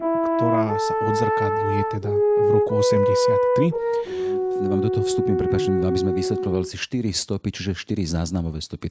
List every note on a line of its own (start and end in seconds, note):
0.00 0.66 E4
0.66 2.01 A4
2.02 2.68 G#4
2.68 3.69 B4
3.71 4.05 A#4
4.06 6.72 F#4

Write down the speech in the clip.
ktorá sa odzrkadluje teda v roku 83. Vám do toho vstupím, prepáčte, aby sme vysvetľovali si 4 stopy, čiže 4 záznamové stopy,